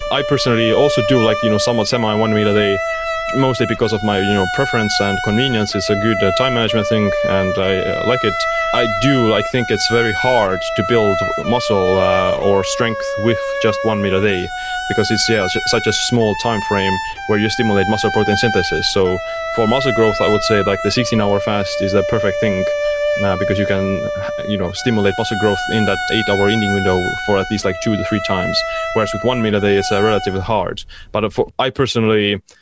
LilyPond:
\new Staff \with { instrumentName = "violin" } { \time 4/4 \tempo 4 = 63 d''2 e''2 | fis''2 e''4 d''4 | e''2 fis''4 e''4 | d''4 cis''2 fis''4~ |
fis''4 a''4 g''2 | e''2 d''2~ | d''2 fis''2~ | fis''4 e''2 fis''4 | }